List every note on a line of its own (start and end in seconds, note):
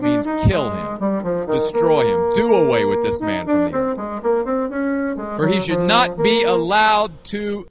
0.00 0.24 D4
0.24 0.49 D#4
0.50 0.99 G#3
0.99 1.23 G3
1.23 1.46 F3
1.46 1.70 D#3
1.72 3.19 A#3
3.19 3.44 D#4
3.46 3.70 D4
3.71 3.96 C4
3.96 4.21 G#3
4.22 4.44 A#3
4.44 4.69 C4
4.69 5.16 C#4
5.16 5.41 G#3
5.41 5.65 F#3
5.68 6.16 F3
6.16 6.65 A#3